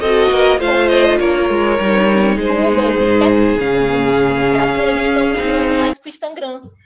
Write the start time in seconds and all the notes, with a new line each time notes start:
0.00 C4 F#4 A4 D#5
0.30 A#3 A#4
0.59 A3 F4 C5 F5
0.88 D#5
1.19 A#3 A#4 C#5
1.49 G#3
1.79 G3 D#4
2.35 G#3 G#4 C5
2.97 G#2
3.58 C#3 C#4 F5
4.75 C#4
5.38 C4 D#4